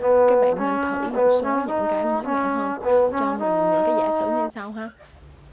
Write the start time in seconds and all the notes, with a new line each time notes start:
0.00 B3
0.57 C#4
1.14 B3
1.42 C#4
1.67 D#4
2.24 C#4
2.83 B3
3.11 C#4
3.39 D#4